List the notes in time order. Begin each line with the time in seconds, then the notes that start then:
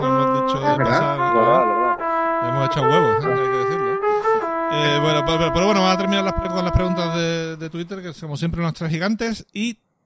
0.00 C4
0.61 D4
0.78 E4
1.18 F4
1.99 E4
2.81 A4
3.22 G4
4.01 G#4
4.23 A4
4.41 E4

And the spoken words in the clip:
No hemos dicho de pasar. Es verdad, verdad. Hemos echado huevos, ¿eh? Ah. hay que decirlo. Eh, bueno, pero, bueno, vamos a terminar las, con las preguntas de, de Twitter, que somos siempre nuestras gigantes, y